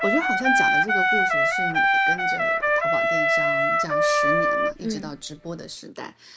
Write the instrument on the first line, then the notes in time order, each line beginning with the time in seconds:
trumpet
0.00 E5
0.21 F#5
0.43 G5
0.88 F#5
1.29 E5
1.51 F#5
1.74 G5
2.18 F#5
2.38 E5
2.61 D5
2.80 E5
3.89 D5